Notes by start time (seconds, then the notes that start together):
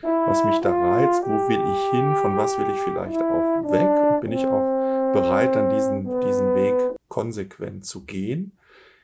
0.03 E4
0.62 F4
1.21 G4
3.04 E4
3.63 D4
4.25 C4
6.03 B3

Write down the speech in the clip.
was mich da reizt, wo will ich hin, von was will ich vielleicht auch weg und bin ich auch bereit, dann diesen, diesen Weg konsequent zu gehen